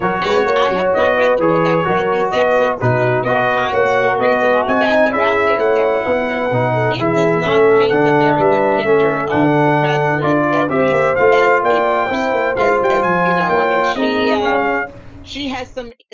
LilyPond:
<<
  \new Staff \with { instrumentName = "trumpet" } { \time 4/4 \tempo 4 = 129 cis''2 dis''4 cis''4~ | cis''4 dis''4 b'4 dis''4 | fis''4 dis''4 gis''4 e''4 | fis''2. e''4~ |
e''4 fis''4 e''2 | fis''2 d''4 e''4 | f''4 g''2 f''8 g''8 | gis''4 g''4 dis''4 f''4 | }
  \new Staff \with { instrumentName = "horn" } { \time 4/4 ais'8 b'8 cis''4. b'4. | ais'4 b'4 fis'4 b'4 | cis''4 b'4 dis''4 gis'4 | cis''4 b'4. a'8 gis'4 |
a'2 b'4 a'4~ | a'2~ a'8 b'8 c''4~ | c''4 d''4 c''2~ | c''4 cis''4 gis'2 | }
  \new Staff \with { instrumentName = "trombone" } { \time 4/4 fis'2. gis'4 | fis'2 dis'4 fis'4~ | fis'2~ fis'8 dis'8 e'4~ | e'2 dis'4 e'4 |
cis'4 d'2 cis'4 | d'2 f'4 g'4 | f'2 e'4 f'4~ | f'2 dis'4 cis'4 | }
  \new Staff \with { instrumentName = "tuba" } { \time 4/4 fis8 gis8 ais8 fis8 b4 e4 | fis4 b4 b,4 b4 | ais4 b4 c'4 cis'4 | a4 b4 b,4 e4 |
a4 d4 g4 a4 | d2 d'4 c'8 ais8 | a4 ais4 c'8 ais8 gis8 g8 | f4 ais4 c'4 cis'4 | }
>>